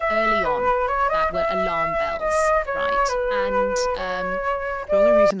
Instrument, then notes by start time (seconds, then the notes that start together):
flute
0.00 E5
0.44 B4
0.87 C#5
1.09 D#5
1.32 E5
2.19 D#5
2.66 C#5
3.08 B4
3.97 C#5
4.88 D5